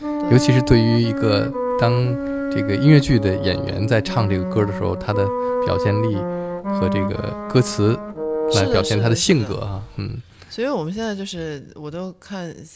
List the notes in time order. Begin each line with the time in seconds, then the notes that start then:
0.00 D4
1.00 C#4
1.51 B3
2.03 C#4
3.05 C#3
4.05 F#3
5.10 B3
6.11 F3
6.62 G3
7.11 G#3
8.14 D#3